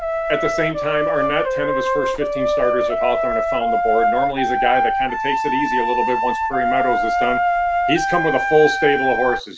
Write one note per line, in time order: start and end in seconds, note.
0.00 0.72 E5
0.73 1.44 D5
1.44 2.16 C5
2.19 2.89 D5
2.89 3.59 E5
3.59 4.32 F5
4.35 5.07 G5
5.07 6.51 A5
6.51 7.94 F5
7.94 9.38 G5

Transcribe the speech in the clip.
At the same time, Arnett, 10 of his first 15 starters at Hawthorne have found the board. Normally, he's a guy that kind of takes it easy a little bit once Prairie Meadows is done. He's come with a full stable of horses.